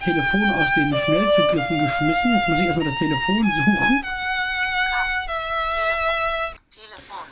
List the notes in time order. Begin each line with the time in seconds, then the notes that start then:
0.00 G5
0.91 D5
1.56 F5
2.80 A#5
3.42 G#5
4.03 F#5
5.27 E5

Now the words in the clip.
Telefon aus den Schnellzugriffen geschmissen. Jetzt muss ich erstmal das Telefon suchen. Apps. Telefon. Telefon.